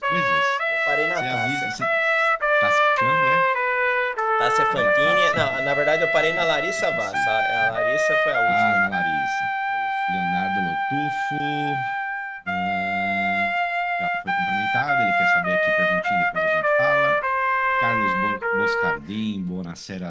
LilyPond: \new Staff \with { instrumentName = "trumpet" } { \time 4/4 \tempo 4 = 101 cis''4 e''4 fis''4 e''4 | d''4 c''4 b'4 a'4 | d''4 e''2. | g''4 dis''4 f''4 g''4~ |
g''1~ | g''4 f''2. | g''4 f''4 dis''4 f''8 dis''8 | d''4 c''2 ais'4 | }